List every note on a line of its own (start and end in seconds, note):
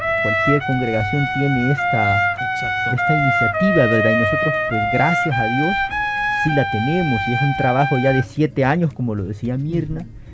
0.00 0.59 E5
0.60 1.76 F#5
1.76 2.35 F5
2.37 2.96 F#5
2.97 3.53 F5
3.53 4.70 D#5
4.70 5.29 F5
5.30 5.89 G5
5.90 6.48 G#5
6.48 8.24 G5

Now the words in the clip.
cualquier congregación tiene esta, Exacto. esta iniciativa, ¿verdad? Y nosotros, pues gracias a Dios, sí la tenemos. Y es un trabajo ya de siete años, como lo decía Mirna.